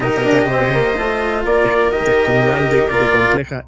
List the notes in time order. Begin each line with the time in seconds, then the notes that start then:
0.00 D#4 G4 A#4 D#5
0.24 D4
0.47 C4 C5
0.73 A#3
0.97 A3 F4
1.44 A#3 A#4 D5
1.91 D#3 G4 D#5
2.88 A#3 F4 D5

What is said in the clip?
la paleta de colores es, descomunal, de, compleja